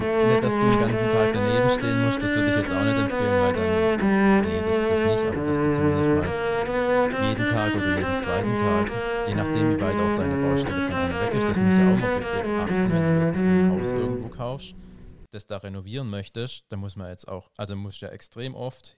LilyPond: \new Staff \with { instrumentName = "cello" } { \time 4/4 \tempo 4 = 135 a4 gis4 a4 b4 | cis'4 d'4 cis'4 b4 | a4 g4 a2 | d2 ais4 b4 |
c'8 d'8 dis'8 d'8 c'8 ais8 gis4 | ais4 dis4 gis4 cis4 | cis'8 c'8 ais8 gis8 fis4 b8 ais8 | gis8 fis8 e4 fis4 b,4 | }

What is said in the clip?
nicht, dass du den ganzen Tag daneben stehen musst, das würde ich jetzt auch nicht empfehlen, weil dann, nee, das, das nicht, aber dass du zumindest mal jeden Tag oder jeden zweiten Tag, je nachdem, wie weit auch deine Baustelle von einem weg ist, das muss ja auch mal be beachten, wenn du jetzt ein Haus irgendwo kaufst, das da renovieren möchtest, da muss man jetzt auch, also musst du ja extrem oft